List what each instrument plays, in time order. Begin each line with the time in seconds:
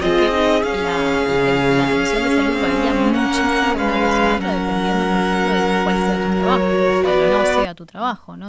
0.00 cello C4, viola F4, violin G#4 D#5
0.32 viola D#4
0.62 cello C#4, viola C#4, violin F5
1.26 cello C#3
1.91 cello C#4
2.53 cello C4
3.12 cello A#3, violin A#4 F#5
3.76 cello G#3, violin B4 F5
4.38 cello F#3, violin A#4 F#5
6.41 viola F#4, violin C#5
7.03 cello B3, violin B4 D5